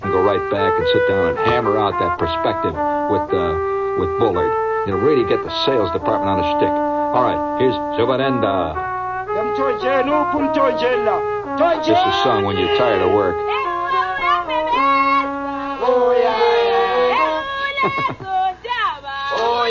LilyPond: \new Staff \with { instrumentName = "trombone" } { \time 4/4 \tempo 4 = 110 g'4 a'8 b'4 a'8 g'8 f'8 | e'4 d'4 g'2 | a'4 g'4 e'4 d'4~ | d'2. cis'4 |
fis'4 gis'4 fis'8 f'8 dis'4 | gis'4 cis'8 dis'8 f'8 g'8 gis'4~ | gis'4 f'8 fis'8 f'8 dis'8 cis'4~ | cis'4 b4 ais4 b8 dis'8 | }